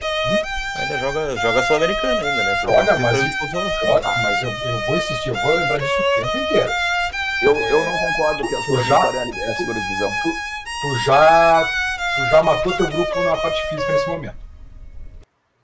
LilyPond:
\new Staff \with { instrumentName = "violin" } { \time 4/4 \tempo 4 = 135 dis''4 g''2 f''4 | dis''4 f''4 g''2 | dis''4 f''4 dis''2 | f''4 cis''4 dis''4 f''4 |
g''4 gis''2 ais''4~ | ais''4 gis''2. | ais''4 gis''4 fis''4 f''4 | dis''8 f''16 fis''16 dis''8 cis''8 dis''4 cis''4 | }